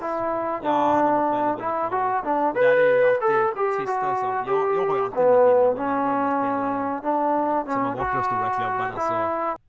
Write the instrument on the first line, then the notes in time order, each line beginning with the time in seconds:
trombone
0.00 E4
0.62 D4
1.59 E4
1.91 F#4
2.24 D4
2.55 B4
3.20 A4
3.55 G4
3.86 F#4
4.46 G4
5.15 B3
5.76 C#4
7.02 D4
7.65 C#4
7.97 F#4
8.96 E4